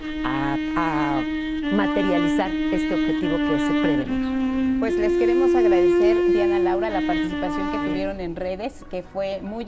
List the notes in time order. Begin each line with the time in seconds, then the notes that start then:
0.00 D#4
1.62 D4
2.45 D#4
3.22 D4
4.07 C4
4.88 F4
6.88 D#4
7.29 D4